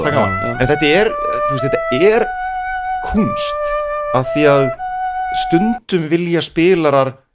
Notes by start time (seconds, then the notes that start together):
0.01 E5
0.53 F#5
1.07 D5
1.58 E5
2.11 F#5
3.16 D5
4.23 E5
4.76 F#5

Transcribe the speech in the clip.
alltaf gaman. Já. en þetta er, þú veist, þetta er kunst af því að stundum vilja spilarar